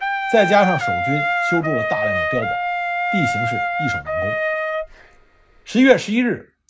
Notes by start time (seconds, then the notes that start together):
0.00 G5
0.80 F5
1.63 D#5
2.41 F5
4.05 D#5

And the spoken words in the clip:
再加上守军修筑了大量的碉堡，地形是易守难攻。十一月十一日，